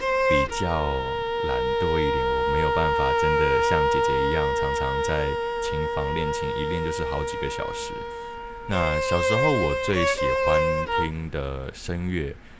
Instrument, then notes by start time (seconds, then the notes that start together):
violin
0.00 C5
0.49 A#4
8.71 C5
9.94 C#5
10.16 C5
10.86 A#4